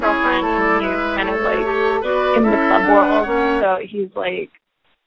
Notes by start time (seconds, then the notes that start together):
0.00 C#4 E4 G#4 C#5
0.21 B3
0.41 A3 A4
0.60 D5
0.79 G#3 B4 E5
1.19 A3 A4 C#5
1.46 F#4
1.60 G4 A4 C#5
2.01 B3 F#4 B4 D5
2.42 C#4 E4 A4 E5
2.82 D4 F#5
3.01 B4
3.22 A#3 C#4 C#5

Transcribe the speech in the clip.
girlfriend and he's kind of like in the club world, so he's like